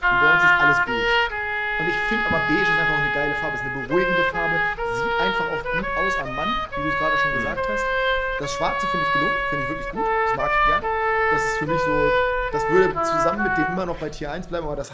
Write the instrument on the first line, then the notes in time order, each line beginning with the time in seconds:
oboe
0.01 F4
0.86 A#4
1.29 G#4
3.89 C5
4.32 G#4
4.77 A#4
5.64 B4
5.82 C#5
6.24 D#5
6.71 C#5
7.55 C5
8.42 C#5
9.95 A4
10.38 D5
10.82 A4
11.67 B4
12.52 A4
12.94 E4
13.37 F#4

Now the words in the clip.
und bei uns ist alles beige. Und ich finde aber beige ist einfach auch eine geile Farbe, ist eine beruhigende Farbe, sieht einfach auch gut aus am Mann, wie du es gerade schon Mhm. gesagt hast. Das Schwarze finde ich gelungen, finde ich wirklich gut, das mag ich gerne. Das ist für mich so, das würde zusammen mit dem immer noch bei Tier 1 bleiben, aber das